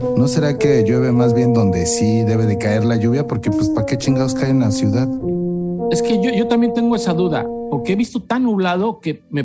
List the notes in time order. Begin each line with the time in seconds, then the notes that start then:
0.00 B3
0.57 A3
1.14 A#3
3.45 D#4
3.74 C#4
4.05 C4
5.21 F3
5.78 A#3